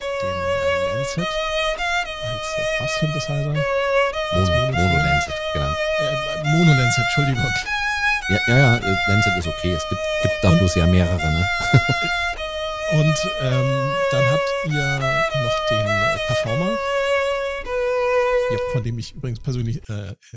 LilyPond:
\new Staff \with { instrumentName = "violin" } { \time 4/4 \tempo 4 = 102 cis''2 dis''4 f''8 dis''8~ | dis''2 cis''4 dis''4 | f''4 dis''2 f''4~ | f''8 fis''8 gis''4 fis''4 f''4 |
dis''2. f''4~ | f''4 dis''2 cis''4~ | cis''4 fis''8 e''8 dis''4 e''8 dis''8 | cis''2 b'2 | }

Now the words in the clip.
den äh, Lancet als äh, Bass-Synthesizer. Mono, Mono Lancet, genau. Äh, Mono Lancet, Entschuldigung. Ja, ja, ja, äh, Lancet ist okay. Es gibt, gibt da und, bloß ja mehrere, ne? Äh, und ähm, dann habt ihr noch den Performer, ja. von dem ich übrigens persönlich äh,